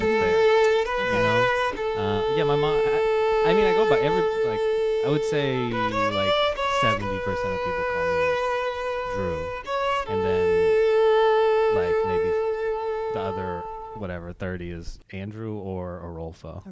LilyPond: \new Staff \with { instrumentName = "violin" } { \time 4/4 \tempo 4 = 137 a'2 b'2 | a'1~ | a'1~ | a'4 b'8 cis''8 d''4 cis''4 |
b'1~ | b'2 cis''4 a'4~ | a'1~ | a'1 | }